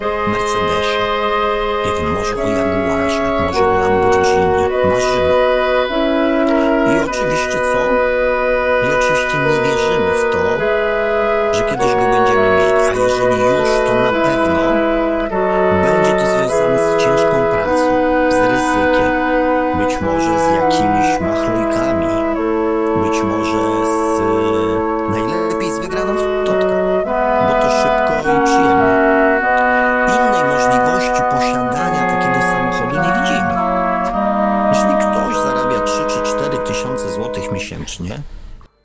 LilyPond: <<
  \new Staff \with { instrumentName = "flute" } { \time 4/4 \tempo 4 = 51 dis''2 e''4 fis''4 | dis''4 e''4 dis''2~ | dis''4 e''4 fis''8 e''8 dis''4 | e''4 dis''4 e''4 fis''4~ |
fis''4 gis''8 fis''8 e''4 cis''4~ | cis''2 dis''4 e''4 | fis''8 e''8 dis''2 cis''4~ | cis''4 dis''4 b'2 | }
  \new Staff \with { instrumentName = "oboe" } { \time 4/4 c''2 cis''2 | b'4. ais'8 b'2~ | b'2 cis''4 b'4~ | b'4 a'4 b'2~ |
b'2. a'4~ | a'2. b'4 | fis'2. gis'4 | fis'8 e'8 dis'2. | }
  \new Staff \with { instrumentName = "clarinet" } { \time 4/4 gis'2. fis'4~ | fis'4 e'4 fis'2~ | fis'4 gis'4 fis'2 | e'4 fis'4 gis'4 dis'4~ |
dis'4 e'8 dis'8 e'2~ | e'2 fis'4 b4 | cis'4 b2. | ais2 gis2 | }
  \new Staff \with { instrumentName = "bassoon" } { \time 4/4 gis2 cis'4 ais4 | b4 cis'4 b2 | ais4 gis4 ais4 b8 a8 | gis4 fis4 e4 b4~ |
b4 e4 gis4 a4~ | a2 gis8 fis8 gis4 | ais4 b2 f4 | fis4 g4 gis2 | }
>>